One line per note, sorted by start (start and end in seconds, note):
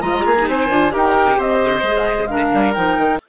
0.00 0.24 G#3
0.00 0.34 F4
0.00 0.23 D#5
0.00 0.46 A#5
0.25 0.48 A#3
0.25 0.48 G#4
0.36 0.70 D#4
0.48 0.69 C4
0.48 0.93 C5
0.48 0.93 G#5
0.69 0.92 D4
0.69 0.90 F4
0.90 1.38 D#4
0.90 1.81 G4
0.90 1.37 A#4
0.96 1.40 G5
1.37 1.82 C4
1.37 2.28 C5
1.37 2.27 D#5
1.82 2.50 G#3
1.82 2.28 G#4
2.27 2.73 D4
2.27 3.19 A#4
2.27 2.72 F5
2.54 2.76 G3
2.73 2.97 F3
2.73 3.19 D#4
2.73 3.19 G5
2.97 3.19 D#3